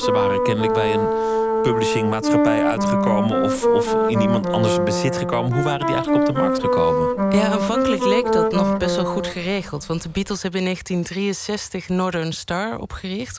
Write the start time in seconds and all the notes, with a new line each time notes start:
0.00 B3
0.58 A3
2.20 D4
2.75 G3
3.29 C4
3.61 A#3
3.84 A3
4.13 G3
4.41 F3
5.49 F4
5.79 E4
6.05 D4
6.33 C4
6.60 B3
7.16 G3
7.71 C4
7.98 B3
8.22 A3
8.52 G3
8.78 F3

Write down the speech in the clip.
Ze waren kennelijk bij een publishingmaatschappij uitgekomen of, of in iemand anders bezit gekomen. Hoe waren die eigenlijk op de markt gekomen? Ja, aanvankelijk leek dat nog best wel goed geregeld. Want de Beatles hebben in 1963 Northern Star opgericht.